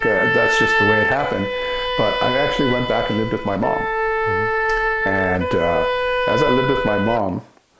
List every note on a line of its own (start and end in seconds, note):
0.00 1.18 A4
1.18 3.58 B4
3.62 5.39 A4
5.39 7.19 B4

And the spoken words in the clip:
That's just the way it happened. But I actually went back and lived with my mom. Mm-hmm. And uh, as I lived with my mom,